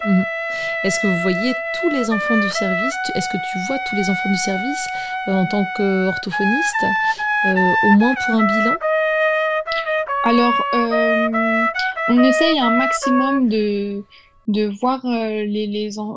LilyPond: \new Staff \with { instrumentName = "trumpet" } { \time 4/4 \tempo 4 = 143 e''1~ | e''4 d''4 e''4 fis''4~ | fis''1~ | fis''2. gis''4 |
a''4 gis''4 a''4 gis''8 fis''8 | e''4 dis''2 e''8 dis''8 | cis''2 dis''4 e''4 | fis''8 e''8 dis''4 e''4 cis''4 | }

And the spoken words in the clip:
Mmh est-ce que vous voyez tous les enfants du service Est-ce que tu vois tous les enfants du service en tant qu'orthophoniste, au moins pour un bilan? Alors, on essaye un maximum de, de voir les, les